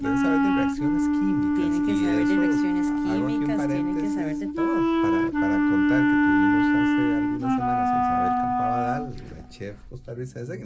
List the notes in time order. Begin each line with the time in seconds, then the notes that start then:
0.00 C#4
0.75 D4
4.54 E4
5.31 D4
7.40 C4
7.57 B3